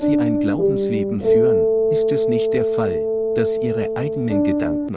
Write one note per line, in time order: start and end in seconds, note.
0.00 0.57 D4
0.57 1.19 G3
1.22 4.29 A3
4.29 4.89 D4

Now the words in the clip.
sie ein Glaubensleben führen, ist es nicht der Fall, dass ihre eigenen Gedanken